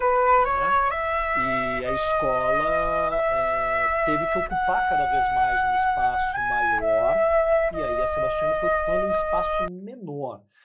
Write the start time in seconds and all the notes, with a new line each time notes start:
0.00 B4
0.44 C#5
0.90 E5
1.84 D#5
3.10 E5
4.49 F#5
6.33 G#5
6.80 E5
7.73 D#5